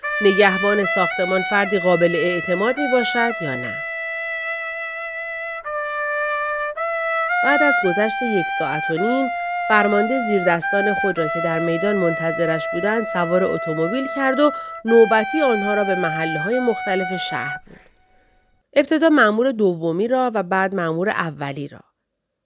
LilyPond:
\new Staff \with { instrumentName = "trumpet" } { \time 4/4 \tempo 4 = 109 d''4. e''8 fis''4 e''4~ | e''4 fis''4 e''2~ | e''2~ e''16 d''4.~ d''16~ | d''16 e''4 f''4 g''4.~ g''16~ |
g''16 f''2. g''8.~ | g''16 e''2.~ e''8.~ | e''2. g''4~ | g''2 fis''2 | }